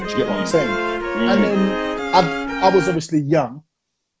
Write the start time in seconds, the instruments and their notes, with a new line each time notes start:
0.00 cello G#3, clarinet G#4, trumpet C5, violin D#5
0.26 trumpet A#4
0.50 cello A3, clarinet F4, trumpet C5, violin F5
1.00 cello A#3, trumpet A#4, violin C#5
1.48 cello C4, clarinet D#4, trumpet G#4, violin D#5
1.97 cello C#4, clarinet C#4, violin F5
2.47 cello A#3, trumpet A#4, violin G5